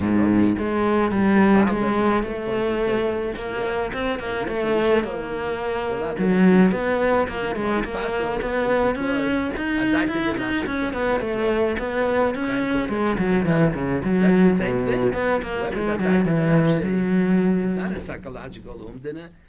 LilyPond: \new Staff \with { instrumentName = "cello" } { \time 4/4 \tempo 4 = 107 gis,4 gis4 g4 gis4 | a2 ais4 c'8 ais8 | a4 ais2 fis4 | b4 ais8 gis8 ais4 b4 |
cis'4 dis'4 e'8 dis'8 cis'8 b8 | a4 b4 cis'4 gis8 fis8 | e8 cis8 fis4 b,4 b8 ais8 | gis8 fis8 e4 fis2 | }